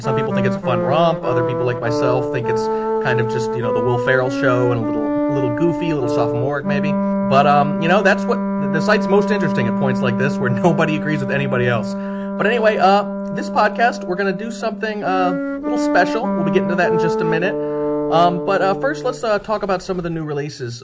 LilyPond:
\new Staff \with { instrumentName = "bassoon" } { \time 4/4 \tempo 4 = 100 a8 g8 f4 e4 d4 | a2 b4 cis'4 | d'2 d4 g4~ | g1~ |
g1~ | g1~ | g4 cis'4 d'4 g4 | a4 d2. | }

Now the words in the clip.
Some people think it's a fun romp. Other people, like myself, think it's kind of just you know the Will Ferrell show and a little little goofy, a little sophomoric maybe. But um, you know that's what the site's most interesting at points like this where nobody agrees with anybody else. But anyway, uh, this podcast we're gonna do something uh, a little special. We'll be getting to that in just a minute. Um, but uh, first, let's uh, talk about some of the new releases.